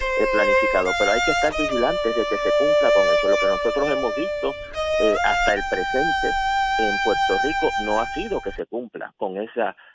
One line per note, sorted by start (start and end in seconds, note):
0.00 0.85 C5
0.85 1.49 F5
1.52 1.70 D#5
1.70 4.70 D5
4.74 5.15 D#5
5.15 5.55 F5
5.55 8.55 G5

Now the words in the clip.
eh, planificado, pero hay que estar vigilantes de que se cumpla con eso. Lo que nosotros hemos visto eh, hasta el presente en Puerto Rico no ha sido que se cumpla con esa